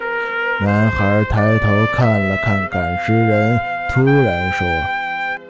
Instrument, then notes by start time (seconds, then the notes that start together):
trumpet
0.00 A#4
0.66 C5
1.36 D5
2.02 E5
2.72 F5
4.05 G5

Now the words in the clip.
男孩抬头看了看赶尸人，突然说